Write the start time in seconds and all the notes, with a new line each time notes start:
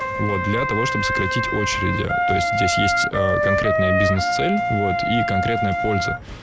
0.00 C5
2.08 F5
3.13 D5
3.63 D#5
4.16 F5